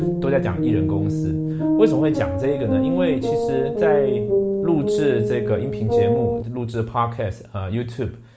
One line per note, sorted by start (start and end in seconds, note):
0.00 0.54 F3
0.54 1.59 D#3
1.59 2.13 D#4
2.13 2.67 C#4
2.67 3.20 C4
3.23 3.74 A#3
3.74 4.28 G#3
4.28 4.80 G3
4.80 5.87 G#3
5.88 6.41 A#3